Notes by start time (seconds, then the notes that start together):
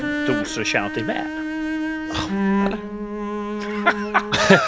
0.00 D4
0.46 D#4
2.28 G3
2.71 G#3